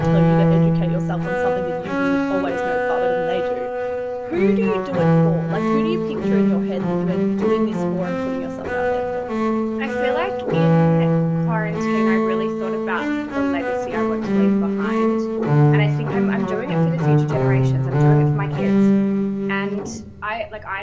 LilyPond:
\new Staff \with { instrumentName = "double bass" } { \time 4/4 \tempo 4 = 97 e2 b4 cis'4 | b2. g8 fis8 | e4 a4 g4 f8 g8 | a8 f8 c'4 b4 a4 |
b4 e2 a4~ | a4 d'8 cis'8 b8 a8 g4 | a4 d4 g8 fis8 e8 d8 | c4 d4 g2 | }